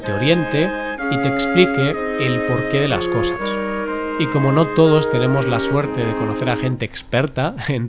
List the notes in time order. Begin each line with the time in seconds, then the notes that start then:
0.00 G#3 D#4 C5 G#5
0.96 C#4 G#4 F5
1.93 C4 D#4 D#5
2.89 F3 F4 C#5
3.37 G3 D#4 A#4
3.86 G#3 C5
4.37 G#4
4.80 D#3 A#4
5.31 C#4 G4
5.78 G#2 C4 D#4 G#4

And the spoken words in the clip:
te oriente y te explique el porqué de las cosas. Y como no todos tenemos la suerte de conocer a gente experta en